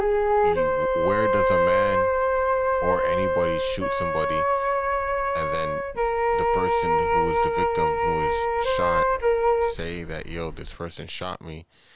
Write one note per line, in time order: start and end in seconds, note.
0.00 0.54 G#4
0.55 3.79 C5
3.79 5.95 C#5
5.95 8.64 A#4
8.64 9.18 C5
9.21 9.75 A#4